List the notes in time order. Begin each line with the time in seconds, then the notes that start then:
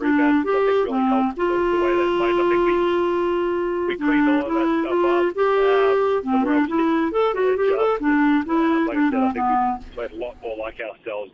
0.00 D4
0.44 G4
0.87 C4
1.36 F4
3.98 D4
4.45 E4
4.87 F4
5.35 G4
6.23 C4
6.44 D4
6.67 E4
7.11 A4
7.34 F#4
7.56 G4
7.76 A4
7.99 D4
8.45 E4
8.91 D4
9.10 C4
9.33 B3